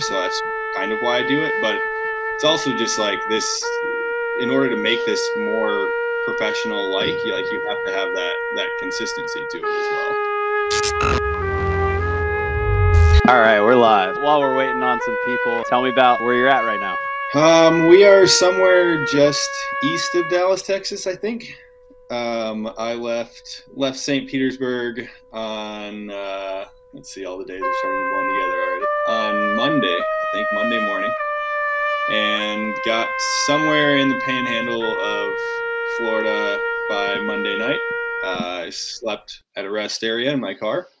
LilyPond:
\new Staff \with { instrumentName = "trumpet" } { \time 4/4 \tempo 4 = 50 a'2. ais'4~ | ais'1 | gis'4. g'8 gis'2 | a'8 b'8 cis''4. b'8 ais'4 |
cis''4 b'2.~ | b'2. c''4 | d''4 dis''4 d''4 c''4~ | c''4 ais'2. | }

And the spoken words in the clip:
So that's kind of why I do it. But it's also just like this, in order to make this more professional like you like you have to have that that consistency to it as well all right we're live while we're waiting on some people tell me about where you're at right now um we are somewhere just east of dallas texas i think um i left left st petersburg on uh let's see all the days are starting to blend together already on monday i think monday morning and got somewhere in the panhandle of Florida by Monday night. Uh, I slept at a rest area in my car.